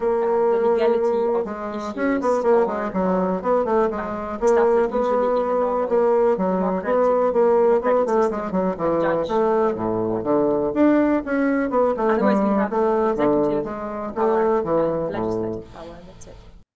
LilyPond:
\new Staff \with { instrumentName = "bassoon" } { \time 4/4 \tempo 4 = 123 ais2. gis4 | cis'8 b8 ais8 gis8 fis4 b8 a8 | gis4 ais4 b2 | ais4 fis4 b4 ais4 |
b8 a8 gis8 fis8 e4 a4 | a,4 d4 d'4 cis'4 | b8 a8 g4 a4 d4 | gis4 a4 e4 a,4 | }